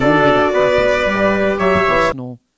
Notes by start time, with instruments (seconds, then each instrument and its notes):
0.00 bassoon D4, viola F#4, trumpet A4, violin D5
0.52 bassoon B3, trumpet B4
1.05 bassoon G3, viola G4
1.58 bassoon F#3, trumpet C#5, violin E5
1.87 bassoon E3